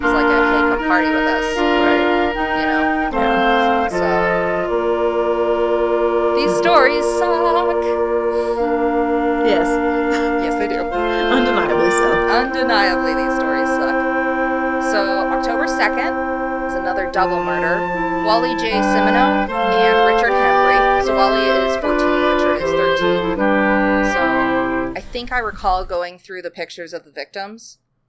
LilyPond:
<<
  \new Staff \with { instrumentName = "flute" } { \time 4/4 \tempo 4 = 77 ais'2 f''4 g''4 | f''4 dis''4 d''2~ | d''2. f''4~ | f''2. g''4~ |
g''1~ | g''2 a''2 | g''4 f''4 g''4 e''4 | d''4 c''8 a'8 b'4 c''4 | }
  \new Staff \with { instrumentName = "oboe" } { \time 4/4 f'4 ais'2. | c''4 a'4 ais'2~ | ais'1~ | ais'2 c''4 d''4 |
c''1~ | c''1 | b'4 c''4 d''4 c''4 | b'4 c''4 g'2 | }
  \new Staff \with { instrumentName = "clarinet" } { \time 4/4 d'4 dis'4 f'4 dis'4 | c'4 f'2.~ | f'2. d'4~ | d'2 f'2 |
e'1~ | e'2 f'4 e'4 | d'4 a'4 g'2 | f'4 g'8 f'16 e'16 d'4 e'4 | }
  \new Staff \with { instrumentName = "bassoon" } { \time 4/4 ais4 dis'4 d'4 dis'4 | a4 f4 ais2~ | ais1~ | ais2 a4 ais4 |
c'1~ | c'2 f2 | g4 a4 b4 c'4 | d'4 e8 f8 g4 c4 | }
>>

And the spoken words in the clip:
was like a hey, come party with us. Right. You know, Yeah. so these Hmm. stories suck. Yes. Yes, they do. Undeniably so. Undeniably, these stories suck. So October second is another double murder. Wally J. Simoneaux Mhm. and Richard Hembree. So Wally is 14, Richard is 13. So I think I recall going through the pictures of the victims